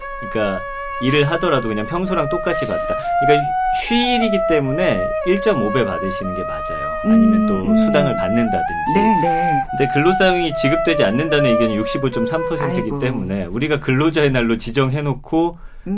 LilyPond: \new Staff \with { instrumentName = "flute" } { \time 4/4 \tempo 4 = 149 cis''1~ | cis''4 dis''2~ dis''8 f''8~ | f''8 fis''4 gis''8 fis''8 e''4 dis''8~ | dis''4 cis''2~ cis''8 dis''8~ |
dis''2. e''4~ | e''4 fis''8 gis''8 a''4 g''4 | fis''2 e''4 d''8 cis''8 | d''4 cis''4 b'2 | }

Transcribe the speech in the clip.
그러니까 일을 하더라도 그냥 평소랑 똑같이 받다. 그러니까 휴- 휴일이기 때문에 1.5배 받으시는 게 맞아요. 아니면 음, 또 음. 수당을 받는다든지. 네, 네. 근데 근로사용이 지급되지 않는다는 의견이 65.3%이기 아이고. 때문에 우리가 근로자의 날로 지정해놓고 음.